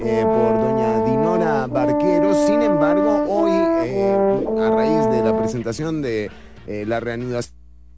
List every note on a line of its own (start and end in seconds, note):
0.00 1.67 A3
1.70 3.32 D4
3.32 3.87 E4
3.88 4.43 G3
4.45 5.56 A3